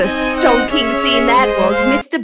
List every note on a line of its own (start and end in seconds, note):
0.00 0.67 C4
0.00 0.67 D#4
0.00 0.68 D#5
0.00 0.36 G#5
0.36 0.70 F#5
0.68 1.36 C#4
0.68 2.01 G#4
0.68 1.32 C#5
0.68 1.37 E5
1.32 2.01 G#3
1.32 1.99 C5
1.39 1.70 D#5
1.70 2.01 F5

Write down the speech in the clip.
a stonking scene that was. Mr.